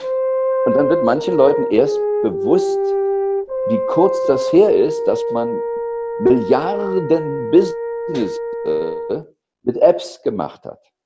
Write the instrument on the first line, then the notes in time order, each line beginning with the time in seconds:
horn
0.00 C5
1.14 A#4
1.73 G#4
2.30 G4
3.48 C5
4.61 A#4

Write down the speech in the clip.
Und dann wird manchen Leuten erst bewusst, wie kurz das her ist, dass man Milliarden Business mit Apps gemacht hat